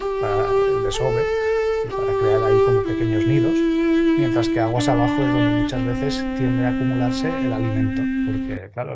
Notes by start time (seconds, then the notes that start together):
0.00 G4
0.93 A4
1.90 G4
2.84 E4
4.76 D4
5.71 C4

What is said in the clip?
para el desove y para crear ahí como pequeños nidos mientras que aguas abajo es donde muchas veces tiende a acumularse el alimento, porque claro,